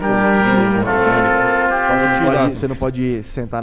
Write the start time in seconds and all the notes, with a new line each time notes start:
0.00 G3 D4 G4 A#4
0.42 C4
0.63 A#3
0.82 A3 C4 F4 A4
1.27 A#3
1.69 C4 G4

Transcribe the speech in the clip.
povo cria, algumas Ah, regras, né? entendi. Vou Você não, tirar, pode, assim. você não pode sentar